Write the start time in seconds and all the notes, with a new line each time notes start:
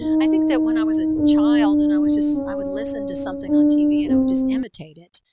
0.00 D#4
1.17 D4
2.33 C#4
3.47 D4
4.08 C4